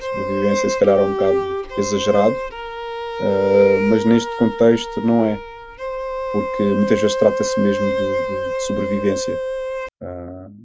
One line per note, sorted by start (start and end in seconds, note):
0.00 0.82 C5
0.82 1.64 G4
1.69 2.50 C5
2.50 5.77 A#4
5.77 9.88 C5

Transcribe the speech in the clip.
sobrevivência se calhar é um bocado exagerado, uh, mas neste contexto não é, porque muitas vezes trata-se mesmo de, de, de sobrevivência. Uh,